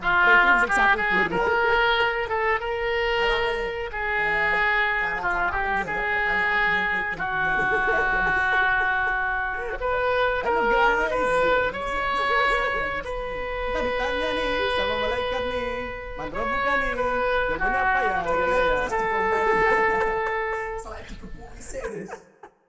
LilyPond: \new Staff \with { instrumentName = "oboe" } { \time 4/4 \tempo 4 = 92 f'4 g'8 gis'8 ais'4. a'8 | ais'2 gis'2 | f'8 g'8 gis'2 fis'4~ | fis'2. b'4 |
ais'4 b'4 cis''2 | b'1~ | b'4 cis''4 b'4 fis'4 | b'4 a'2. | }